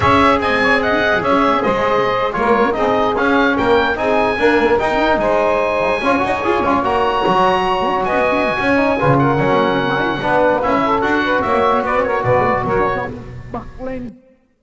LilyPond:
<<
  \new Staff \with { instrumentName = "oboe" } { \time 4/4 \tempo 4 = 147 e''4 gis''4 fis''4 e''4 | dis''4.~ dis''16 cis''4 dis''4 f''16~ | f''8. g''4 gis''2 g''16~ | g''8. gis''2.~ gis''16~ |
gis''8. ais''2. gis''16~ | gis''2~ gis''8 fis''4.~ | fis''2 e''4 fis''4 | e''4 d''8 cis''8 d''4 cis''4 | }
  \new Staff \with { instrumentName = "saxophone" } { \time 4/4 cis''4 dis''8 cis''8 dis''4 cis''4 | c''4.~ c''16 ais'4 gis'4~ gis'16~ | gis'8. ais'4 gis'4 ais'4~ ais'16~ | ais'8. c''2 cis''4~ cis''16~ |
cis''2.~ cis''8. dis''16~ | dis''4 cis''4 b'8 ais'4.~ | ais'4 b'4. a'4 b'8 | cis''4 b'8 ais'8 b'4 ais'4 | }
  \new Staff \with { instrumentName = "trombone" } { \time 4/4 gis'1~ | gis'4.~ gis'16 f'4 dis'4 cis'16~ | cis'4.~ cis'16 dis'4 ais4 dis'16~ | dis'2~ dis'8. f'8 fis'8 gis'16~ |
gis'16 f'8 fis'2.~ fis'16~ | fis'4. dis'8 f'4 cis'4~ | cis'4 d'4 e'4 fis'4~ | fis'1 | }
  \new Staff \with { instrumentName = "double bass" } { \time 4/4 cis'4 c'2 cis'4 | gis4.~ gis16 ais4 c'4 cis'16~ | cis'8. ais4 c'4 d'4 dis'16~ | dis'8. gis2 cis'8 dis'8 f'16~ |
f'16 cis'8 ais4 fis2 b16~ | b4 cis'4 cis4 fis4~ | fis4 b4 cis'4 d'4 | ais4 b4 b,4 fis4 | }
>>